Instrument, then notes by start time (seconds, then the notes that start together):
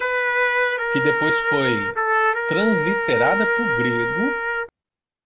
trumpet
0.00 B4
0.78 A#4
1.96 A4
2.34 A#4